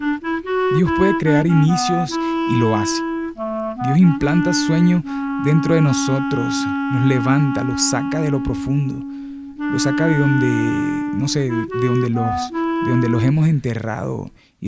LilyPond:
\new Staff \with { instrumentName = "clarinet" } { \time 4/4 \tempo 4 = 144 d'8 e'8 fis'4 e'4 d'8 cis'8 | b4 e'2. | a4 b8 cis'8 d'2 | cis'1~ |
cis'1~ | cis'2. d'4~ | d'2.~ d'8 e'8 | fis'4 b4 e'2 | }